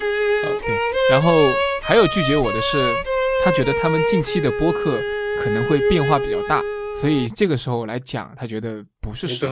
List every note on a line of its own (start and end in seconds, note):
0.00 0.60 G#4
0.62 0.92 A#4
0.93 1.20 C5
1.20 1.81 C#5
1.82 2.42 D#5
2.43 3.04 C#5
3.05 3.62 C5
3.62 4.23 A#4
4.25 7.27 G#4